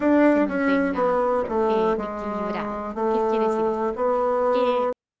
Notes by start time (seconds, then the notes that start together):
0.00 D4
0.47 C#4
0.94 B3
1.48 A3
1.97 G#3
2.94 A3
3.95 B3